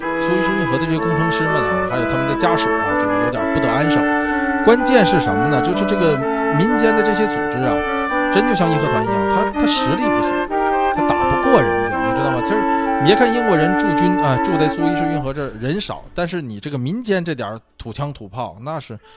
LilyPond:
<<
  \new Staff \with { instrumentName = "flute" } { \time 4/4 \tempo 4 = 126 b'2 cis''4 d''4 | e''4 cis''4 d''4 e''4 | fis''2 g''4 fis''4 | e''2 fis''2~ |
fis''4 g''4. a''8 ais''4 | a''2 g''4 a''4 | g''2 a''4 g''4 | fis''4 a''4. g''8 fis''4 | }
  \new Staff \with { instrumentName = "oboe" } { \time 4/4 gis'2 a'2 | b'4 a'4. gis'8 a'4~ | a'2 b'4 fis'4 | b'4 a'2. |
d''2 c''4 ais'4 | dis''4 d''8 c''8 ais'8 c''8 d''4~ | d''4 c''8 ais'8 a'2~ | a'1 | }
  \new Staff \with { instrumentName = "clarinet" } { \time 4/4 e'2. fis'4 | e'2 d'4 e'4 | d'1~ | d'4 cis'4 d'2 |
a'4 d'4 e'8 fis'8 g'4 | d'8 dis'8 f'4 g'4 f'4~ | f'4 e'2. | d'2 e'4 d'4 | }
  \new Staff \with { instrumentName = "bassoon" } { \time 4/4 e2 a4 gis8 fis8 | gis4 a4 b4 cis'4 | d'4 cis'4 b4 a4 | g4 a4 d2 |
d'8 cis'8 b4 a4 g4 | d'8 c'8 d'4 dis'4 d'8 c'8 | ais4 c'4 cis'2 | d'2 cis'4 d'4 | }
>>